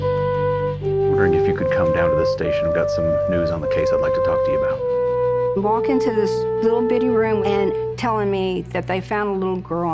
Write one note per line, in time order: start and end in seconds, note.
0.00 0.79 B4
0.81 1.59 G4
1.59 2.39 C5
2.42 3.61 D5
3.61 4.77 C5
4.77 5.57 B4
5.60 7.99 A4